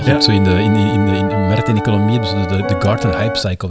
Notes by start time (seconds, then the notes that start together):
0.00 D4 A4 F#5
1.30 E5
1.76 F#5
2.16 C#4
2.59 B3 C#4 C#5
2.99 A#3